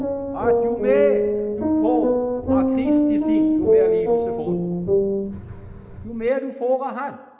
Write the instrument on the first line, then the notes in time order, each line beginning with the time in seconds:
tuba
0.00 C#4
0.42 A#3
0.78 G#3
1.61 D#4
2.02 B3
2.46 C4
2.85 D4
3.20 D#4
3.64 A3
4.05 A#3
4.45 F3
4.86 G3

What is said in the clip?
at jo mer du får av Kristi sinn, jo mer lidelse får du. Jo mer du får av Han,